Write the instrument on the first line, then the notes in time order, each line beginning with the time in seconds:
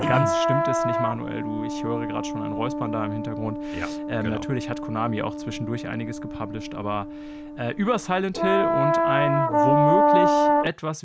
trombone
0.00 E4
1.13 D4
8.36 E4
9.50 D4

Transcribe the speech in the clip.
ganz stimmt es nicht, Manuel. Du, ich höre gerade schon ein Räuspern da im Hintergrund. Ja, ähm, genau. Natürlich hat Konami auch zwischendurch einiges gepublished, aber äh, über Silent Hill und ein womöglich etwas